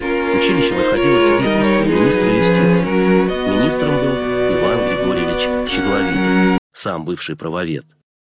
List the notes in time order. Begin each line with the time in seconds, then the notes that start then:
0.00 A#3 C#4 F4 A#4
0.70 D#4 C5
0.92 F4 A#4 C#5
1.18 G#3
1.42 G3 D#4 D#5
1.62 C#5
1.87 G#3 G#4 B4
2.12 F#3
2.34 F3 C#4
2.83 F#3 F#4 A#4
3.28 B3 D#5
3.78 D5
4.22 B2
5.19 B3
5.67 A#3 C#4 F#5
6.12 F#3 A#4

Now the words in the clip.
Училище находилось в ведомстве министра юстиции. Министром был Иван Григорьевич Щегловитов, сам бывший правовед.